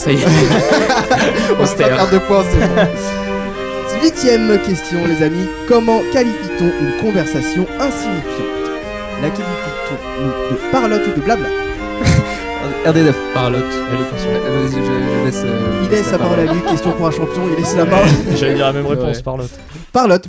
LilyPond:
<<
  \new Staff \with { instrumentName = "violin" } { \time 4/4 \tempo 4 = 102 c''2 d''4 e''4 | d''2 dis''4 f''4 | g''4 ais''2 gis''4 | g''4 f''4 dis''2 |
f''4 dis''4 f''4 g''4 | f''2 g''4 e''4 | d''4 b'8 c''8 d''4 e''8 d''8 | cis''4 b'2 a'4 | }
  \new Staff \with { instrumentName = "violin" } { \time 4/4 g'4 a'8 c''4 b'8 c''4~ | c''4 b'4 c''4 ais'4~ | ais'1~ | ais'4. gis'8 g'4 c''4~ |
c''2 ais'8 gis'8 g'4 | c''4 ais'8 gis'8 g'2 | a'8 fis'8 d'4 g'8 f'8 e'4~ | e'4 fis'4 e'8 d'8 cis'4 | }
  \new Staff \with { instrumentName = "viola" } { \time 4/4 e'2 g'2 | a'4 g'2 f'4 | dis'2 f'8 dis'8 f'4 | dis'4 d'4 dis'4 gis'4~ |
gis'4 g'4 f'4 dis'4~ | dis'4 d'2 c'4 | a4 g8 a8 b2 | a2 gis4 e4 | }
  \new Staff \with { instrumentName = "cello" } { \time 4/4 c'8 b8 a4 g4 c'4 | f4 g4 c'4 d'4 | dis'2 d'2 | dis'4 ais4 c'8 ais8 gis8 g8 |
gis8 ais8 c'4 d'4 dis'4 | gis4 ais4 b4 c'4 | fis8 d8 g4 g,4 gis4 | a4 d4 e4 a,4 | }
>>